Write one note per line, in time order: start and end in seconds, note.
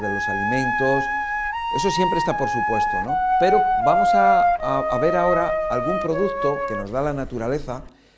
0.00 1.52 G#5
1.52 2.28 A#5
2.29 3.04 G#5
3.06 3.81 F#5
3.81 4.57 F5
4.58 6.10 D#5
6.10 6.86 C#5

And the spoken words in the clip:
de los alimentos. Eso siempre está por supuesto, ¿no? Pero vamos a, a ver ahora algún producto que nos da la naturaleza